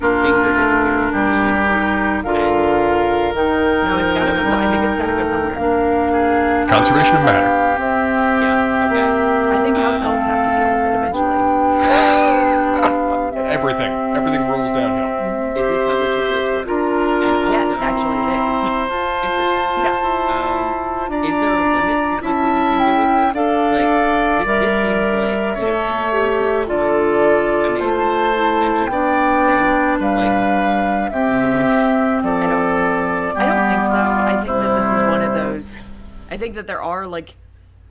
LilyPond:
<<
  \new Staff \with { instrumentName = "flute" } { \time 4/4 \tempo 4 = 54 ais'2 f''4 g''4~ | g''4 f''4 g''8 f''8 e''4~ | e''4 f''4 g''4. f''8 | e''2. ais''4~ |
ais''4 a''2 ais''4 | a''8 g''8 f''4 e''2 | d''4 a''4 g''4 f''4 | e''4 d''2 c''4 | }
  \new Staff \with { instrumentName = "oboe" } { \time 4/4 f'4 g'4 ais'2~ | ais'4. gis'8 g'2~ | g'4 a'4 g'2~ | g'2 c''4 ais'4 |
c''2. d''4 | e''4 d''2 cis''4 | a'4 c''4 d''4 b'4 | g'4 a'4 g'8 f'8 e'4 | }
  \new Staff \with { instrumentName = "clarinet" } { \time 4/4 d'4. dis'8 f'4 dis'4~ | dis'4 d'2 c'4~ | c'2 d'2 | c'2 g'4 f'4 |
c'4 f'2. | e'4 a'4 ais'4 a'8 g'8 | f'4. e'8 d'2 | c'2 b4 g4 | }
  \new Staff \with { instrumentName = "bassoon" } { \time 4/4 ais8 a8 g4 d4 dis8 f8 | g8 a8 ais4 b4 c'4 | ais4 a4 b2 | c'2. d'4 |
e'4 f'4 e'4 d'4 | cis'4 d'4 g4 a4 | d4 a4 b4 g4 | c'4 f4 g4 c4 | }
>>